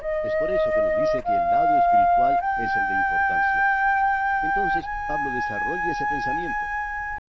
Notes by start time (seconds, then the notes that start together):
0.00 D#5
1.23 F5
2.41 G5
4.82 G#5